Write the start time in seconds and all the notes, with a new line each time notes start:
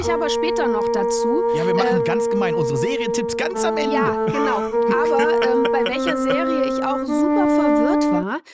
0.02 A#3
3.52 A3
4.71 A#3
5.89 C4
7.06 D4